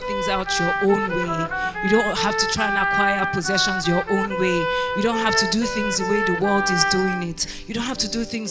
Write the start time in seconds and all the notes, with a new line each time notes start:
0.00 B4
0.45 G4
0.88 A4
1.09 B4
1.26 E4
1.50 F#4
1.73 G#4
2.15 A4
2.56 G4
3.43 F#4
3.83 G4
4.06 A4
4.29 B4
5.11 A4
5.60 B4
5.98 A4
6.42 G4